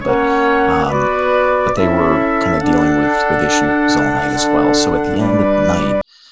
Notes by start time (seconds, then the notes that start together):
0.00 C#4 C#5 F#5
0.06 A#3
0.87 B3 F#4 B4 D5
1.75 C#4 E4 A4 E5
2.60 D4 F#5
4.32 D3
5.18 G3 B4 D5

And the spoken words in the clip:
but um, but they were kind of dealing with with issues all night as well. So at the end of the night,